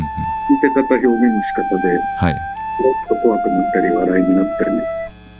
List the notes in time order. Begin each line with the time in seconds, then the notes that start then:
0.00 A5
1.02 G5
2.54 A5
3.06 F5
4.07 E5